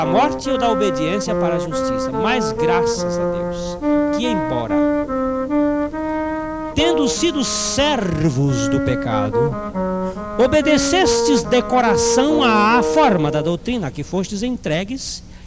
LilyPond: \new Staff \with { instrumentName = "bassoon" } { \time 4/4 \tempo 4 = 142 c4 c'2 f4 | c'4 a4 ais4 f4~ | f4 d'4 dis'4 d'4 | c'4 d'4 dis'2 |
dis4 gis2. | cis'4. c'8 ais8 gis8 fis4 | gis4 cis'4 ais4 gis4 | ais4 ais,4 dis2 | }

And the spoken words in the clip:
a morte ou da obediência para a justiça. Mas graças a Deus, que embora tendo sido servos do pecado, obedecestes de coração à forma da doutrina que fostes entregues